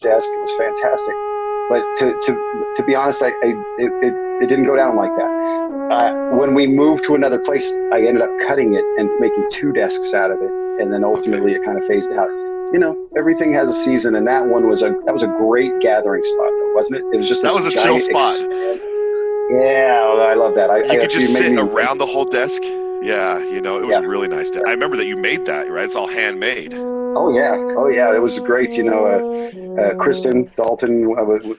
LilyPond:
\new Staff \with { instrumentName = "horn" } { \time 4/4 \tempo 4 = 63 gis'1 | fis'4 e'4 cis'4 fis'4~ | fis'4 gis'4 fis'2~ | fis'4.~ fis'16 e'4 fis'4 e'16~ |
e'16 fis'8 gis'4 fis'2 gis'16~ | gis'2. fis'4~ | fis'1 | b2 ais4 fis4 | }